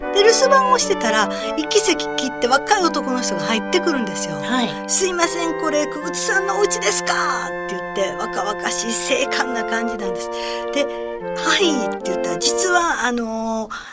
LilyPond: <<
  \new Staff \with { instrumentName = "clarinet" } { \time 4/4 \tempo 4 = 150 b'4. cis''8 d''4 e''4 | fis''2. g''4~ | g''1~ | g''4 ais''2 a''4~ |
a''1~ | a''2. f''4~ | f''4 d''2. | c''4 ais'4 c''4 d''4 | }
  \new Staff \with { instrumentName = "flute" } { \time 4/4 fis'4 g'4 a'4 b'8 a'8~ | a'2. b'4~ | b'1~ | b'4 c''2.~ |
c''1~ | c''1~ | c''4 ais'2. | a'4 g'4 f'2 | }
  \new Staff \with { instrumentName = "horn" } { \time 4/4 d'4. e'8 d'4. cis'8 | d'1~ | d'1~ | d'4 g'2 f'4~ |
f'1~ | f'1~ | f'1~ | f'8 dis'8 d'4 c'4 ais4 | }
  \new Staff \with { instrumentName = "bassoon" } { \time 4/4 b8 a8 g4 fis4 g8 a8 | d2. g4~ | g1~ | g4 e2 f4~ |
f1~ | f2. a4~ | a4 ais2. | f4 g4 a4 ais4 | }
>>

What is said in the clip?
で、留守番をしてたら、一期席切って若い男の人が入ってくるんですよ。はい。すいません、これ、くぐつさんのお家ですかって言って、若々しい、精悍な感じなんです。で、はいって言ったら、実は、あのー、